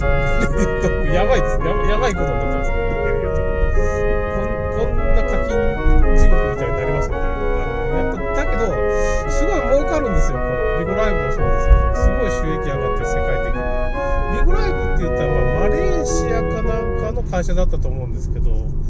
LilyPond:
<<
  \new Staff \with { instrumentName = "trumpet" } { \time 4/4 \tempo 4 = 112 f''4 dis''2 cis''4 | f''2 dis''2~ | dis''4~ dis''16 e''4 fis''4 dis''8.~ | dis''16 e''4 fis''2 e''8.~ |
e''16 dis''4 e''4 fis''8 e''8 dis''8.~ | dis''16 e''4 cis''4 dis''4 cis''8.~ | cis''16 fis''4 gis''4.~ gis''16 fis''4 | dis''2 cis''2 | }
  \new Staff \with { instrumentName = "horn" } { \time 4/4 cis''2 c''4 gis'4 | cis''2. c''4~ | c''4~ c''16 cis''4. ais'8 gis'8 c''16~ | c''16 gis'4 cis''8 b'8 ais'4 gis'8 ais'16~ |
ais'16 c''4 cis''2 b'8.~ | b'4~ b'16 cis''4. b'8 ais'8 b'16~ | b'16 cis''4 dis''8. cis''8 gis'8 ais'4 | fis'4 gis'2 fis'4 | }
  \new Staff \with { instrumentName = "trombone" } { \time 4/4 gis'4 ais'4 gis'8 fis'8 f'4 | gis'4 ais'2 gis'4~ | gis'2~ gis'16 ais'8 fis'8 gis'8 fis'16~ | fis'16 e'8 dis'8 cis'4. dis'8 e'8 fis'16~ |
fis'16 gis'2 fis'4.~ fis'16~ | fis'16 gis'4 fis'2~ fis'8.~ | fis'2 f'4 cis'4 | b2. ais4 | }
  \new Staff \with { instrumentName = "tuba" } { \time 4/4 cis'4 fis4 gis4 cis4 | cis'8 c'8 ais8 gis8 fis4 gis4~ | gis4~ gis16 cis'8 b8 ais8 dis'8 c'8 gis16~ | gis16 cis'8 b8 ais8 gis8 ais8 c'8 cis'8.~ |
cis'16 gis4 cis'4 ais4 b8 a16~ | a16 gis4 ais4 b4 fis8 gis16~ | gis16 ais4 b8. cis'4 fis4 | b8 ais8 gis8 fis8 e4 fis4 | }
>>